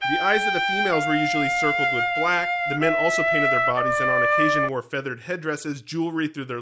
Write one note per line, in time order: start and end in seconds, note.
0.01 0.92 G5
0.92 2.80 F5
2.80 3.74 E5
3.76 4.69 D5